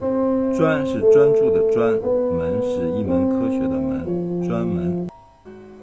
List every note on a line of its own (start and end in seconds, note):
0.00 1.00 C4
1.00 2.02 A3
2.02 3.04 B3
3.07 4.05 C4
4.05 5.07 F3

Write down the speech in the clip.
专是专注的专，门是一门科学的门。专门